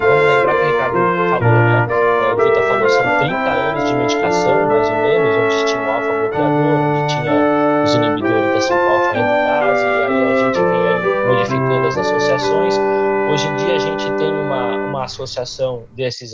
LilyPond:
<<
  \new Staff \with { instrumentName = "trumpet" } { \time 4/4 \tempo 4 = 128 f''4 d''4 c''4 ais'4 | d''4 e''4 f''4 g''4 | f''2 e''2~ | e''4. fis''2~ fis''8~ |
fis''4. g''4 a''4 g''8~ | g''8 f''4 e''4 d''4.~ | d''8 c''4 d''4 b'4.~ | b'1 | }
  \new Staff \with { instrumentName = "horn" } { \time 4/4 c''4. ais'4 a'8 f'4 | ais'2 c''8 d''8 c''8 ais'8 | a'1~ | a'2.~ a'8 d''8~ |
d''4. c''2 d''8~ | d''4. c''2 b'8~ | b'8 g'4 a'4 g'4.~ | g'1 | }
  \new Staff \with { instrumentName = "trombone" } { \time 4/4 f'2. d'4 | f'4 g'4 f'8 d'8 e'4~ | e'4 d'2 cis'4~ | cis'4. d'2 a'8~ |
a'4. g'4 f'4 d'8~ | d'8 g'2 a'4 g'8 | f'8 e'4 d'2~ d'8~ | d'1 | }
  \new Staff \with { instrumentName = "tuba" } { \time 4/4 a4 ais4 f4 ais,4 | ais4 a8 g8 a8 b8 c'8 cis'8 | d'4 f8 g8 a2~ | a4. d2 d'8~ |
d'4. e'4 f'4 b8~ | b4. c'4 f4 g8~ | g8 c4 fis4 g4.~ | g1 | }
>>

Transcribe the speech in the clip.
vamos lembrar que o Ricardo falou, né? É, o Vita falou, são 30 anos de medicação, mais ou menos, onde tinha o alfa-bloqueador, onde tinha os inibidores da 5-alfa-redutase, e aí a gente vem aí modificando as associações. Hoje em dia a gente tem uma, uma associação desses